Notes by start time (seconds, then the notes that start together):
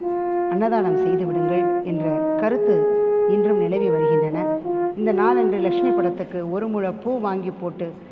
0.00 F4
0.64 F#4
1.23 F4
1.86 D#4
2.47 G#4
3.71 A#4
4.30 D#4
4.64 F4
5.00 F#4
5.56 F4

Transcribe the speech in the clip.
அன்னதானம் செய்து விடுங்கள் என்ற கருத்து இன்றும் நிலவி வருகின்றன. இந்த நாளன்று லக்ஷ்மி படத்துக்கு ஒரு முழ பூ வாங்கி போட்டு